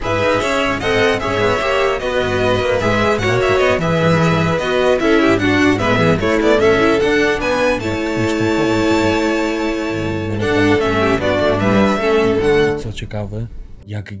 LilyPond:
<<
  \new Staff \with { instrumentName = "violin" } { \time 4/4 \tempo 4 = 150 e''2 fis''4 e''4~ | e''4 dis''2 e''4 | fis''8 e''8 dis''8 e''2 dis''8~ | dis''8 e''4 fis''4 e''4 cis''8 |
d''8 e''4 fis''4 gis''4 a''8~ | a''1~ | a''2 fis''4 e''4 | d''4 e''2 fis''4 | }
  \new Staff \with { instrumentName = "violin" } { \time 4/4 b'4 cis''4 dis''4 cis''4~ | cis''4 b'2. | cis''4. b'2~ b'8~ | b'8 a'8 g'8 fis'4 b'8 gis'8 e'8~ |
e'8 a'2 b'4 cis''8~ | cis''1~ | cis''2 a'4. g'8 | fis'4 b'4 a'2 | }
  \new Staff \with { instrumentName = "viola" } { \time 4/4 gis'2 a'4 gis'4 | g'4 fis'2 gis'4 | fis'4. gis'2 fis'8~ | fis'8 e'4 d'4 b4 a8~ |
a4 e'8 d'2 e'8~ | e'1~ | e'2 d'4 cis'4 | d'2 cis'4 a4 | }
  \new Staff \with { instrumentName = "cello" } { \time 4/4 e'8 dis'8 cis'4 c'4 cis'8 b8 | ais4 b4. ais8 gis4 | ais4 b8 e2 b8~ | b8 cis'4 d'4 gis8 e8 a8 |
b8 cis'4 d'4 b4 a8~ | a1~ | a2 d'4 a4 | b8 a8 g4 a4 d4 | }
>>